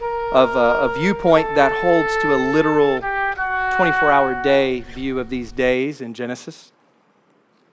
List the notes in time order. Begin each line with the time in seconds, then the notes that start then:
0.00 A#4
1.34 A4
3.01 G4
3.36 F#4